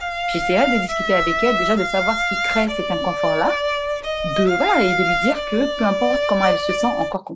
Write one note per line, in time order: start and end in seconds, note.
0.00 0.88 F5
0.88 1.76 E5
1.76 2.66 F5
2.67 4.02 D5
4.03 4.47 D#5
4.47 5.34 F5
5.34 7.13 D5